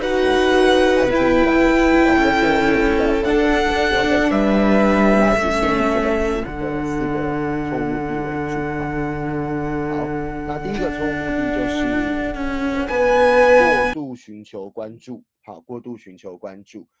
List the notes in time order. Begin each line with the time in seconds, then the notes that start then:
0.00 D#4 F#4 B4 F#5
1.10 E4 G5
2.16 C#4 A4
3.23 D4 F#5
4.30 G3 B4 E5
5.35 A3 C#4 A4
6.44 D3 D4 F#5
10.76 D4
12.34 C#4
12.87 B3 B4 G#5